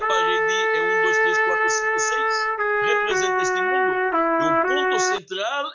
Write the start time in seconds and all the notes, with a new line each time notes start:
0.00 A4
2.58 G#4
3.10 F#4
4.12 E4
4.64 F#4